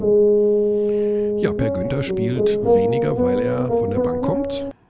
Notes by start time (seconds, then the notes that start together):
0.00 G#3
1.58 C#4
2.07 F#3
2.37 G#3
2.65 A#3
3.16 B3
3.68 A#3
3.95 B3
4.21 C#4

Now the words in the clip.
Ja, Per Günther spielt weniger, weil er von der Bank kommt,